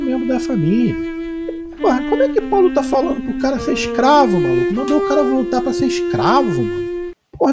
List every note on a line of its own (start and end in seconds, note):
0.00 1.77 E4
1.78 2.38 D4
2.38 3.56 C4
3.56 4.14 A#3
4.14 4.74 F4
4.75 5.35 G4
5.35 7.13 F4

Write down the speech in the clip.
membro da família. Porra, como é que Paulo tá falando pro cara ser escravo, maluco? Mandou o cara voltar para ser escravo, mano. Porra,